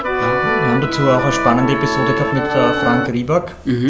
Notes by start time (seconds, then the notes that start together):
0.00 B3 F#4 B4 D5
0.43 A3
0.79 G#3 E4 E5
1.17 D5
1.54 A3 A4 C#5
2.33 D3 D4 F#5
2.72 C#4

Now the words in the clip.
Ja? Wir haben dazu auch eine spannende Episode gehabt mit äh, Frank Rieback, mhm.